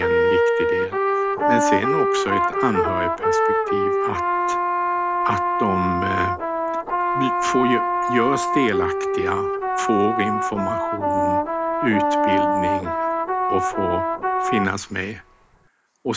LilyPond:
\new Staff \with { instrumentName = "trombone" } { \time 4/4 \tempo 4 = 131 ais'2 g'4 d'4 | g'4 f'8 g'8 a'16 e'8. a'4 | g'4 f'2.~ | f'2 e'4 f'4~ |
f'2. g'4~ | g'4 fis'2 e'4 | d'4 e'4 d'2 | e'4 fis'4 e'4 fis'4 | }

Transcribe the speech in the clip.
är en viktig del. Men sen också ett anhörigperspektiv att, att de eh, får, görs delaktiga, får information, utbildning och får finnas med. Och